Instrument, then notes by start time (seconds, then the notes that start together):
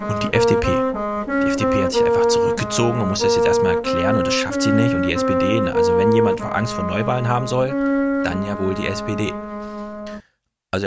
bassoon
0.00 G#3
0.32 A#3
0.62 C4
0.93 G#3
1.26 C#4
1.58 C4
1.92 A#3
2.56 G#3
3.18 A#3
3.83 C4
4.48 C#4
5.13 C4
5.72 A#3
6.39 G#3
7.65 C#4
8.28 G#3